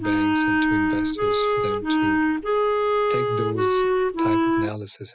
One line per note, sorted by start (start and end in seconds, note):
0.00 1.14 D#4
1.15 1.81 G#4
1.81 2.38 D#4
2.42 3.54 G#4
3.54 4.11 F#4
4.14 4.69 E4